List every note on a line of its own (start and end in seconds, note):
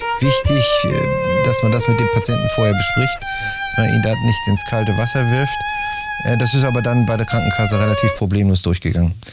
0.00 0.21 A#4
0.21 0.44 C5
0.45 0.90 D5
0.90 1.79 C5
1.79 2.24 A#4
2.27 2.72 D#5
2.72 3.17 F5
3.20 4.11 G5
4.11 4.56 A#5
4.56 7.28 G#5
7.28 7.71 F5
7.71 8.16 C#5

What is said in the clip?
wichtig, äh, dass man das mit dem Patienten vorher bespricht, dass man ihn da nicht ins kalte Wasser wirft. Äh, das ist aber dann bei der Krankenkasse relativ problemlos durchgegangen.